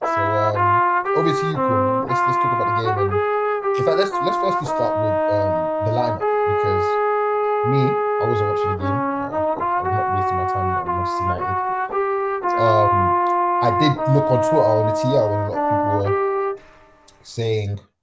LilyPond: \new Staff \with { instrumentName = "trombone" } { \time 4/4 \tempo 4 = 116 e'4 f'4 g'4 c'4 | f'4. fis'16 g'16 gis'4 g'4 | f'4 dis'2. | gis'1~ |
gis'4 cis'4 dis'8 f'8 fis'4~ | fis'4 f'4 fis'4 g'4 | f'2. dis'4~ | dis'2 d'4 g'4 | }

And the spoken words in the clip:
So um over to you, Korn. Let's let's talk about the game and in fact let's let's firstly start with um the lineup because me, I wasn't watching the game. Uh, I'm not wasting my time on Manchester United. Exactly. Um I did look on Twitter on the TL when a lot of people were saying